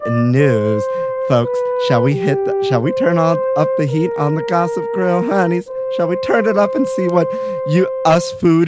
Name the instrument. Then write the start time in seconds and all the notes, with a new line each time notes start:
horn
0.00 D5
0.37 C5
1.41 B4
2.10 G4
2.82 C5
3.88 A#4
5.66 C5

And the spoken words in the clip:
news. Folks, shall we hit the, shall we turn on up the heat on the gossip grill, honeys? Shall we turn it up and see what you us food